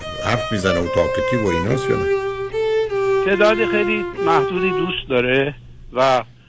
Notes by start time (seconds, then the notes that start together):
0.00 D#5
0.62 D5
0.84 C5
1.45 B4
1.68 G4
2.52 A4
2.89 G4
3.32 F4
4.16 G4
4.55 F#4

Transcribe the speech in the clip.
حرف می‌زنه و تاکتی و ایناست یا نه؟ تعداد خیلی محدودی دوست داره و